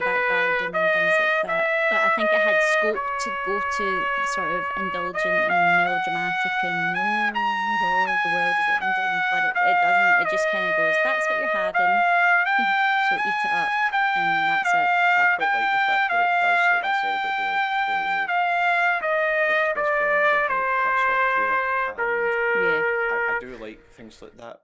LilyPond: \new Staff \with { instrumentName = "trumpet" } { \time 4/4 \tempo 4 = 82 b'4 dis''4 e''4 dis''4 | cis''2. dis''8 f''8 | fis''4. gis''8 ais''4 gis''4 | fis''4 f''4 dis''2 |
f''4 g''4 gis''4 g''4 | f''4 g''4 f''4 g''4~ | g''4 f''4 dis''4 d''4 | c''2 ais'2 | }